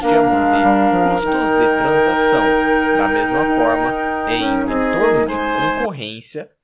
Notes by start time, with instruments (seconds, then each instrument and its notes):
0.00 bassoon A#3, clarinet D4, oboe A#4, flute F5
0.30 bassoon G#3
0.62 bassoon G3
0.90 bassoon F3
1.22 bassoon D#3, clarinet D#4, flute G5
3.46 bassoon D#4
4.38 bassoon C#4
4.66 bassoon C4, oboe G#4, flute D#5
4.98 bassoon A#3
5.26 bassoon G#3, oboe C5, flute G#5